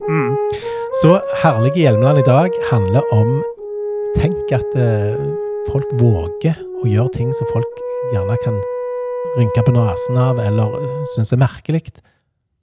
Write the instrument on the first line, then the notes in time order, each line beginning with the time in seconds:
horn
0.01 G#4
0.62 A#4
0.90 C5
1.17 C#5
1.80 C5
2.37 A#4
3.57 G#4
6.56 F#4
7.15 A#4
7.71 B4